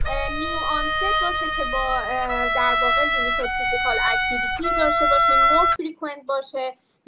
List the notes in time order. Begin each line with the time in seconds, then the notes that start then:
0.04 D#5
2.28 E5
3.43 F#5
4.63 E5